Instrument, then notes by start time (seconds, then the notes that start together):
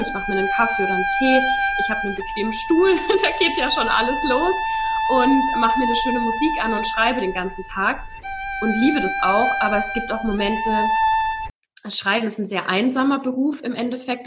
violin
0.00 G5
2.19 A5
8.23 G5
10.37 A5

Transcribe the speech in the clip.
Ich mache mir einen Kaffee oder einen Tee. Ich habe einen bequemen Stuhl. da geht ja schon alles los und mache mir eine schöne Musik an und schreibe den ganzen Tag und liebe das auch. Aber es gibt auch Momente, Schreiben ist ein sehr einsamer Beruf im Endeffekt.